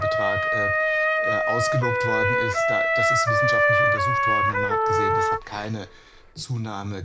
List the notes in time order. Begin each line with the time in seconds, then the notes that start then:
0.00 D#5
1.81 B4
2.54 E5
3.26 D5
3.97 C#5
4.53 B4
4.69 A4